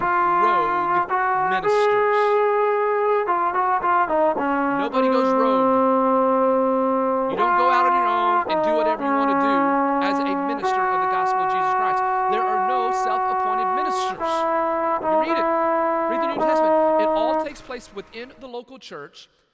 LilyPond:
\new Staff \with { instrumentName = "trombone" } { \time 4/4 \tempo 4 = 110 f'2 fis'4 gis'4~ | gis'2 f'8 fis'8 f'8 dis'8 | cis'4 c'2.~ | c'4. f'2 dis'8~ |
dis'8 cis'2. fis'8~ | fis'1~ | fis'2 e'4. dis'8 | e'2 dis'2 | }